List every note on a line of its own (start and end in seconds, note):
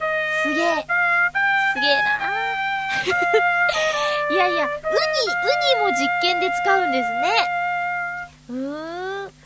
0.00 0.84 D#5
0.88 1.32 F5
1.33 1.75 G5
1.75 2.18 G#5
2.19 3.06 G5
3.08 3.73 F5
3.73 3.93 D#5
3.93 4.80 D5
4.83 5.25 D#5
5.25 8.32 F5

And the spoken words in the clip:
すげえ。すげえないやいや、ウニ、ウニも実験で使うんですね。うーん。